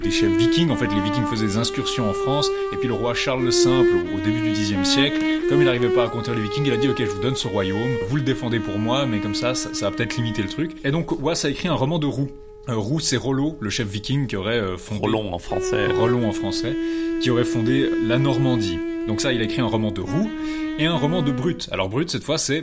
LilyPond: \new Staff \with { instrumentName = "viola" } { \time 4/4 \tempo 4 = 89 e'4 d'4 g'2~ | g'4 f'4 dis'4 cis'8 dis'8 | f'8 fis'8 gis'2 ais'4 | dis'1 |
gis'1~ | gis'2. fis'4 | e'1~ | e'4.~ e'16 cis'16 dis'4 b4 | }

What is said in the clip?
des chefs vikings. En fait, les vikings faisaient des incursions en France. Et puis le roi Charles le Simple, au, au début du Xe siècle, comme il n'arrivait pas à conquérir les vikings, il a dit, ok, je vous donne ce royaume, vous le défendez pour moi, mais comme ça, ça, ça va peut-être limiter le truc. Et donc, Wass a écrit un roman de roux. Euh, Roux, c'est Rollo, le chef viking qui aurait euh, fondé... Rollon en français. Rollon en français, qui aurait fondé la Normandie. Donc ça, il a écrit un roman de roux et un roman de Brut. Alors Brut, cette fois, c'est